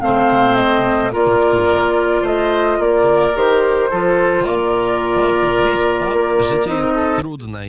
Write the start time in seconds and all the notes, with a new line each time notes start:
0.00 A3 C4 C5 F5
0.55 D#5
1.11 A#3 F4 A#4 D5
2.22 A3 C5 D#5
2.78 A#3 A#4 D5
3.34 D#3 G4 C5
3.90 F3 F4 A4
4.43 A#2 A#4 D5
6.12 A#3
6.64 C4 D#4 D#5
6.94 A4